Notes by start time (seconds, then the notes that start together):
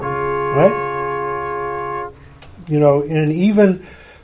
0.00 C#3 F4 G#4 C#5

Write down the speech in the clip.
right? You know, and even,